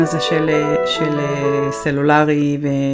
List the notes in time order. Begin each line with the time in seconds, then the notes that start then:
0.00 B3 F#4 B4 D5
0.24 A3
0.48 G#3 B3 E5
0.72 F#3
0.94 E3 E4 A4
1.15 G#4 D5
1.40 A3 A4 C#5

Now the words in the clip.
הזה של, של אה, סלולרי ו,